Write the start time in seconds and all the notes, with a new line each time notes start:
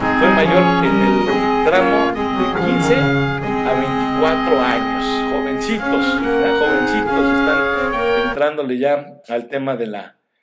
0.00 G#3 C4 D#4 G#4
0.20 G3
0.42 F3 C#4 G#4 C#5
0.83 G3 A#4 D#5
1.26 G#3 C4 G#4
1.70 A#3 C#4 F4 C#5
2.13 G#3 C4 G#4 D#5
2.34 F#3
2.55 F3 C#4 F5
2.80 D#3
2.99 C#3
3.42 G#3 C4 D#5
5.77 C#4 F5
5.98 C4
6.21 A#3 A#4 F#5
6.62 C4 D#4 G#4
7.06 C#4 F5
7.49 G#4 C#5
7.74 C4
7.91 A#3 A#4 G5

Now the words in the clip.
fue mayor en el tramo de 15 a 24 años, jovencitos, jovencitos están entrándole ya al tema de la,